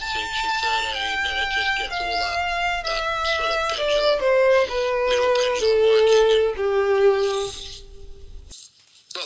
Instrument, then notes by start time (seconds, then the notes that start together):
violin
0.00 A5
0.93 G5
1.90 F5
2.83 E5
3.77 D5
4.20 C5
4.68 B4
5.60 A4
6.56 G4